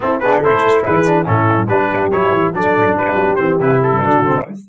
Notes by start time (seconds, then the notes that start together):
0.00 C4 E4 A4
0.19 B3 D4 G#4 B4
0.40 A3 E4 A4 C5
0.85 E3 G#4 B4
1.06 D4
1.24 A2 C#4 E4 A4
1.68 G3 D4 G4 B4
2.11 F#3 E4 C#5
2.32 E3
2.53 F#3 D4 A4 D5
2.97 G3 G4 B4
3.15 F#3
3.35 E3 C4 C5
3.60 C3 E4 B4
3.82 A4
3.99 D3 D4 F#4
4.26 C4